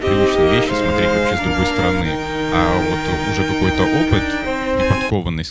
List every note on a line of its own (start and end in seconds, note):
0.00 0.34 C4
0.00 1.36 D#4
0.00 0.67 G4
0.00 0.69 D#5
0.34 0.68 A#3
0.67 1.37 G#3
0.67 1.35 C5
0.67 2.04 F5
1.36 2.04 A#3
1.36 2.04 D4
1.36 4.43 A#4
2.04 3.75 D#3
2.04 5.10 D#4
2.04 4.76 G5
3.75 4.09 D#4
4.11 4.45 D4
4.43 5.10 C4
4.43 5.10 C5
4.78 5.10 G#5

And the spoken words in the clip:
привычные вещи смотреть вообще с другой стороны. А вот уже какой-то опыт и подкованность,